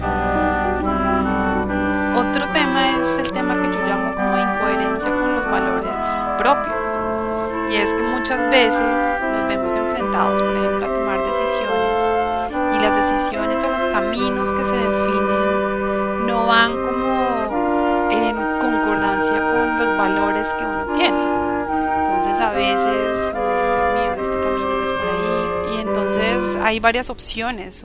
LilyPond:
<<
  \new Staff \with { instrumentName = "flute" } { \time 4/4 \tempo 4 = 72 g'4. a'8 b'4 cis''4 | d''2. e''8 d''8 | c''2 f''4 e''4 | d''4 e''4 f''4 g''4 |
e''4 d''2. | dis''4 f''4 g''2~ | g''4 gis''4 g''4 f''8 dis''8 | f''4 dis''8 d''2~ d''8 | }
  \new Staff \with { instrumentName = "oboe" } { \time 4/4 d'4 e'8 fis'8 g'2 | a'4 g'4 fis'4 e'4~ | e'4 a'4. g'4 a'8 | b'4 c''2 d''4 |
c''4 b'2. | c''4 ais'2.~ | ais'2. c''4 | d''4 c''2 b'4 | }
  \new Staff \with { instrumentName = "clarinet" } { \time 4/4 b4 c'4 d'4 e'4 | d'8 c'8 b8 c'8 d'8 c'8 b4 | a4 e'4 d'4 e'8 f'8 | g'2 a'4 d'4 |
e'8 f'8 g'2.~ | g'4 f'4 dis'2~ | dis'4 f'4 dis'8 f'8 g'4 | gis'4 g'4 gis'4 g'8 f'8 | }
  \new Staff \with { instrumentName = "bassoon" } { \time 4/4 g,4 g2 fis8 e8 | fis4 g8 a8 b8 a8 gis4 | a2 b4 c'4 | g4 c'8 b8 a4 b4 |
c'4 g2. | c'4 d'4 dis'4 dis4 | dis'4 d'4 dis'4 c'4 | b4 c'4 f4 g4 | }
>>